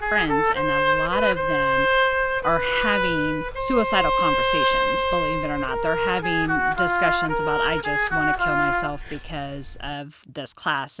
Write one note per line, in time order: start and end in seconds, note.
0.00 0.27 G#4
0.28 0.55 A4
0.55 1.09 C5
1.11 1.35 B4
1.35 2.43 C5
2.43 3.51 B4
3.54 5.68 C5
5.68 6.22 A#4
6.22 6.47 G#4
6.47 6.74 F#4
6.75 7.28 F4
7.28 7.82 A#4
7.83 8.10 G#4
8.10 8.37 F#4
8.38 8.92 F4